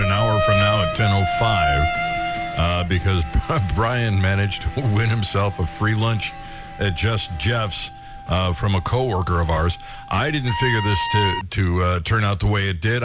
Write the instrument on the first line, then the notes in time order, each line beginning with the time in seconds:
violin
0.00 D#5
0.97 F5
2.88 G5
10.47 A#5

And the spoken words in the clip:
an hour from now at ten oh five, uh, because Brian managed to win himself a free lunch at Just Jeff's uh, from a coworker of ours. I didn't figure this to to uh, turn out the way it did.